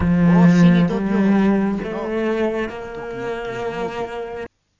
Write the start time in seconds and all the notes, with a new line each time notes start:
0.00 F3
0.89 G3
1.84 A3
2.69 A#3